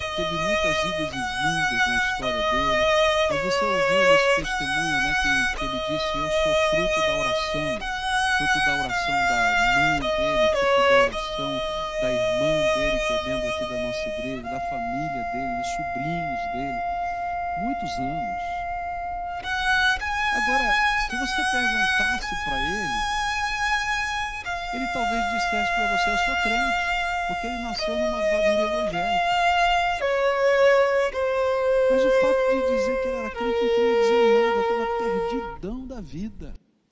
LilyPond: \new Staff \with { instrumentName = "violin" } { \time 4/4 \tempo 4 = 54 dis''4 fis''4 dis''4 cis''4 | fis''4 dis''2 fis''4 | f''4 dis''8 cis''8 dis''2~ | dis''4 f''2.~ |
f''4. fis''8 gis''4 fis''4 | gis''2 f''2~ | f''4 dis''4 f''4 cis''4 | c''2 ais'2 | }